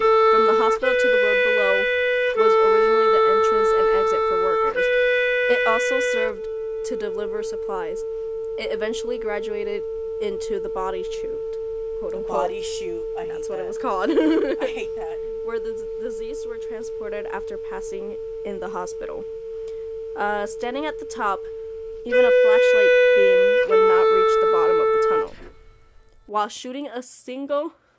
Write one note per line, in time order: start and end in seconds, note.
0.00 0.78 A4
0.81 2.35 B4
2.35 4.72 A4
4.74 6.30 B4
6.30 22.09 A4
22.10 23.68 B4
23.68 25.26 A4